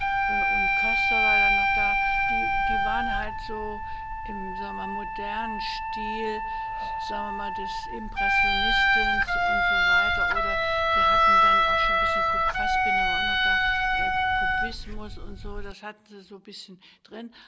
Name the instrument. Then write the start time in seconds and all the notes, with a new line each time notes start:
oboe
0.00 G5
3.26 A5
8.16 G5
9.27 F5
10.34 E5
12.53 F#5